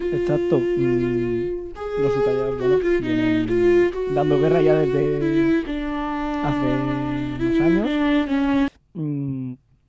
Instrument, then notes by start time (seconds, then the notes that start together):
viola
0.00 F4
1.75 G#4
2.59 F#4
2.82 F4
3.02 D#4
3.48 F4
3.92 F#4
5.20 E4
5.66 D4
7.39 E4
7.83 D4
8.27 C#4